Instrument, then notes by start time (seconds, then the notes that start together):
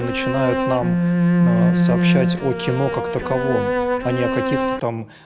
cello
0.00 C4
0.81 F3
2.38 A#3
3.22 B3
4.01 C4